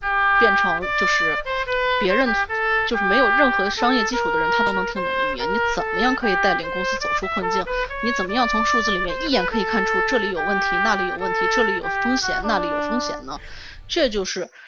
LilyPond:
\new Staff \with { instrumentName = "oboe" } { \time 4/4 \tempo 4 = 145 g'2 d''4. c''8 | b'4 c''8 g'8 a'4 g'4~ | g'4 a'4 ais'2 | c''4 ais'4 a'4 g'4 |
c''4 d''8 e''8 a'8 b'8 cis''4 | d''2 c''8 b'8 a'4~ | a'4 g'2 a'4~ | a'8 g'4 fis'8 d'2 | }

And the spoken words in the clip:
变成就是别人？就是没有任何商业基础的人，他都能听懂的语言。你怎么样可以带领公司走出困境？你怎么样从数字里面一眼可以看出这里有问题，那里有问题，这里有风险，那里有风险呢？这就是